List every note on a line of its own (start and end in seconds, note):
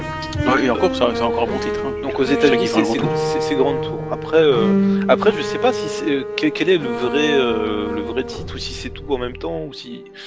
0.00 0.36 D#4
0.36 0.74 D4
0.75 1.09 C4
1.09 1.47 A#3
1.49 2.24 G#3
2.24 3.00 A#3
3.02 4.54 D#3
4.55 5.29 G3
5.29 6.81 G#3
6.81 8.33 A#3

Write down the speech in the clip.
Donc, Ouais, et encore, c'est encore un bon titre. Hein. Donc aux C'est États-Unis, c'est grand tour. Après, euh, après, je sais pas si euh, quel, quel est le vrai, euh, le vrai titre ou si c'est tout en même temps ou si.